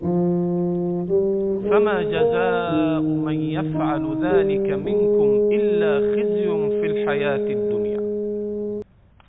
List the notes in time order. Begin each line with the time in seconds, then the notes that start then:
0.01 F3
1.07 G3
1.63 G#3
2.16 A#3
2.67 D#3
3.74 D#4
4.29 G3
4.84 G#3